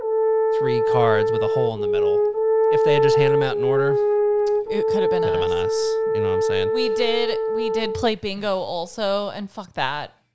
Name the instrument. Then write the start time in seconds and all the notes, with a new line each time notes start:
horn
0.00 A4
1.75 G#4
2.33 A4
3.48 G#4
4.66 A4